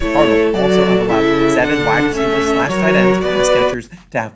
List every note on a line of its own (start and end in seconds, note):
0.00 0.53 A3
0.00 0.54 E4
0.00 2.69 A4
0.00 0.53 C#5
0.53 1.06 F#3
0.53 1.08 F#4
0.53 1.07 D5
1.08 1.59 C#3
1.08 1.61 E4
1.08 1.61 E5
1.59 2.11 D3
1.59 2.12 D4
1.59 2.15 F#5
2.11 2.64 A3
2.11 2.66 C#4
2.11 2.67 E5
2.67 3.22 F#3
2.67 3.74 F#4
2.67 3.23 A#4
2.67 3.20 C#5
3.20 3.74 B3
3.20 3.74 B4
3.20 3.74 D5